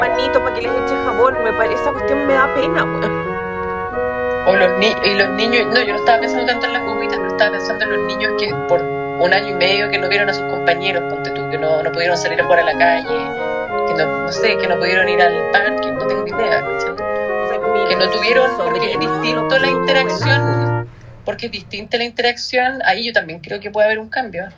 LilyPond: <<
  \new Staff \with { instrumentName = "trumpet" } { \time 4/4 \tempo 4 = 92 b'4 fis''4 dis''8 cis''8 dis''8 e''8 | cis''2 dis''2~ | dis''4 f''2 dis''4~ | dis''4 f''2.~ |
f''2~ f''8 fis''8 gis''4 | fis''4 f''4 dis''2~ | dis''4 f''4 dis''4 f''8 dis''8 | cis''8 c''8 cis''4 c''4 ais'4 | }
  \new Staff \with { instrumentName = "horn" } { \time 4/4 fis'2. b'4~ | b'4 ais'4 b'2 | gis'2 ais'2 | gis'1~ |
gis'1 | ais'8 c''8 cis''2 c''8 cis''8 | dis''8 c''8 gis'8 ais'8 c''2 | ais'2 a'4 f'4 | }
  \new Staff \with { instrumentName = "trombone" } { \time 4/4 dis'4 cis'4 dis'4 gis'4~ | gis'4 fis'2.~ | fis'4 f'8 dis'8 cis'2 | c'4 cis'2.~ |
cis'2~ cis'8 dis'8 f'8 dis'8 | cis'8 dis'8 f'8 cis'8 ais'4 gis'4~ | gis'8 c'8 f'8 g'8 gis'8 fis'8 f'4~ | f'4 fis'8 dis'8 c'8 cis'16 dis'16 d'4 | }
  \new Staff \with { instrumentName = "tuba" } { \time 4/4 b4 ais4 b8 ais8 gis8 fis8 | e4 fis4 b2 | c'4 cis'8 c'8 ais8 gis8 fis4 | gis4 cis2.~ |
cis2. cis'8 c'8 | ais4 gis4 g4 gis8 ais8 | c'8 gis8 cis'4 gis4 a4 | ais4 dis4 f4 ais,4 | }
>>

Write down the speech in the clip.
manitos para que les eche jabón. Me pare- esa cuestión me da pena, weón. O los, ni y los niños, no, yo no estaba pensando tanto en las huevitas, pero estaba pensando en los niños que por un año y medio que no vieron a sus compañeros, ponte tú, que no, no pudieron salir a jugar a la calle, que no, no sé, que no pudieron ir al parque, no tengo idea, ¿cachai? O sea, mi- Que no tuvieron, porque es distinto la interacción, porque es distinta la interacción, ahí yo también creo que puede haber un cambio.